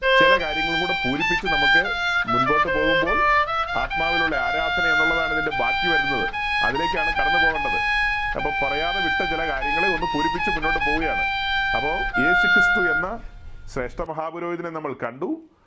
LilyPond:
\new Staff \with { instrumentName = "oboe" } { \time 4/4 \tempo 4 = 147 c''4 g''2 a''8 g''8~ | g''8 f''4 e''8 d''8 c''4 d''8~ | d''8 e''8 f''8 g''4 f''4.~ | f''4. g''2 gis''8~ |
gis''8 ais''8 gis''8 g''4 gis''4.~ | gis''8 g''2. gis''8~ | gis''8 ais''4 gis''8 g''8 gis''8 g''4~ | g''4.~ g''16 f''2~ f''16 | }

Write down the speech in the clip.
ചില കാര്യങ്ങളും കൂടെ പൂരിപ്പിച്ച് നമുക്ക് മുൻപോട്ട് പോകുമ്പോൾ ആത്മാവിലുള്ള ആരാധന എന്നുള്ളതാണ് ഇതിന്റെ ബാക്കി വരുന്നത്. അതിലേക്കാണ് കടന്നു പോകേണ്ടത്. അപ്പോൾ പറയാതെ വിട്ട ചില കാര്യങ്ങളെ ഒന്ന് പൂരിപ്പിച്ച് മുന്നോട്ട് പോവുകയാണ്. അപ്പോൾ യേശു ക്രിസ്തു എന്ന ശ്രേഷ്ഠ മഹാപുരോഹിതനെ നമ്മൾ കണ്ടു.